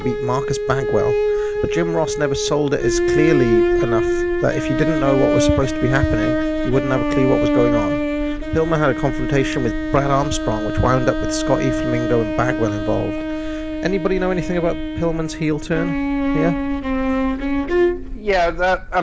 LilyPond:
\new Staff \with { instrumentName = "viola" } { \time 4/4 \tempo 4 = 107 gis'1~ | gis'4 f'2. | dis'4 d'4 dis'2 | d'2. dis'4~ |
dis'1~ | dis'1~ | dis'1 | cis'2 c'4 cis'8 f'8 | }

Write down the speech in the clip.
beat Marcus Bagwell. But Jim Ross never sold it as clearly enough that if you didn't know what was supposed to be happening, you wouldn't have a clue what was going on. Pillman had a confrontation with Brad Armstrong, which wound up with Scotty Flamingo and Bagwell involved. Anybody know anything about Pillman's heel turn here? Yeah, that I